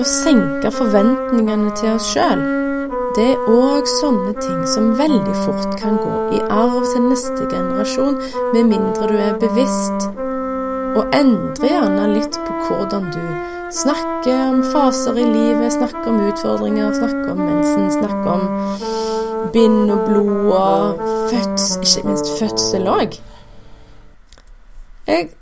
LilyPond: \new Staff \with { instrumentName = "bassoon" } { \time 4/4 \tempo 4 = 83 cis'4 c'4 gis4 cis'4 | b2 c'4 g4 | a4 b4 c'4. b8 | a4 g4 c'2 |
d'4 e'4 f'4 e'4 | c'4 d'4 e'4 cis'4 | d'4 g4 a4 b8 a8 | gis8 e8 a8 g8 fis8 d8 a,4 | }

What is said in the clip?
å senke forventningene til oss sjøl, det er òg sånne ting som veldig fort kan gå i arv til neste generasjon, med mindre du er bevisst. Og endre gjerne litt på hvordan du snakker om faser i livet, snakker om utfordringer, snakker om mensen, snakker om bind og blod og føds, ikke minst fødsel òg. Jeg,